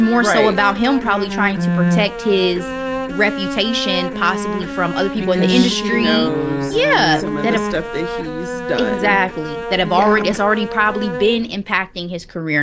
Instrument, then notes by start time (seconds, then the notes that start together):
cello
0.00 F4
0.52 C4
0.76 A#3
1.03 G#3
1.28 G3
1.56 F3
2.04 A#3
2.58 C4
3.10 C#4
3.62 C4
4.12 G#3
4.64 C#4
5.17 F#3
5.69 G#3
6.21 C#3
6.72 D#3
7.23 G#3
7.76 A#3
8.25 B3
9.29 A#3
9.83 G#3
10.35 A#3
10.86 B3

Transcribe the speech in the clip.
more right. so about him probably trying to protect his reputation possibly from other people because in the industry. yeah some of the have, stuff that he's done. Exactly that have yeah. already has already probably been impacting his career